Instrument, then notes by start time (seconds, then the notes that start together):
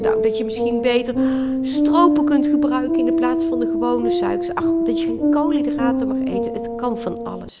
tuba
0.00 A3
0.56 A#3
1.14 C4
1.72 D4
2.86 E4
4.01 F4
4.59 E4
5.20 D4
5.77 C4
6.30 A#3